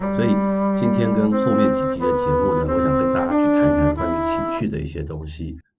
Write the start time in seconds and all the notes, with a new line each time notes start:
0.00 G3
1.30 C4
1.99 B3
2.66 C4
3.28 D4
3.96 E4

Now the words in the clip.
所以今天跟后面几集的节目呢，我想跟大家去谈一谈关于情绪的一些东西。